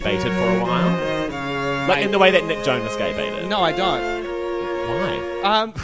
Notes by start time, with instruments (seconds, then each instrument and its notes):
0.00 cello F#3, viola F#4, violin A#4 C#5
0.64 cello F3, violin C5 D#5
0.97 cello D#3
1.29 cello C#3, viola G#4, violin C#5 F5
1.94 cello G#3, violin C5 D#5
3.57 cello A3, viola F4, violin F5
4.21 cello A#3, violin A#4 C#5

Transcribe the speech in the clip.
baited for a while? Like I- in the way that Nick Jonas gay baited? no, I don't. Why? Um,